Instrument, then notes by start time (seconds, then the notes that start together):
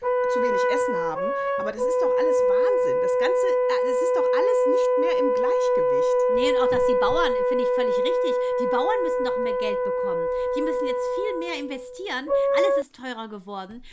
horn
0.02 B4
1.15 C#5
1.77 B4
12.26 C#5